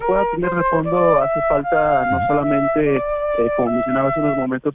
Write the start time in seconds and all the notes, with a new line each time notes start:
0.00 A#4
0.42 C5
0.84 D5
1.21 E5
1.62 F5
2.41 E5
2.84 D5
3.65 E5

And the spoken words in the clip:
pueda tener de fondo hace falta no solamente, eh, como mencionaba hace unos momentos,